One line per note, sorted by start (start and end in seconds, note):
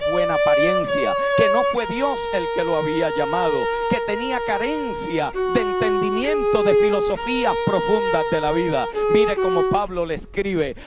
0.00 0.87 D5
0.87 1.76 C#5
1.76 5.33 A#4
5.33 6.22 F#4
6.25 7.14 G#4
7.15 8.93 A#4
8.93 9.36 G#4
9.36 9.81 F#4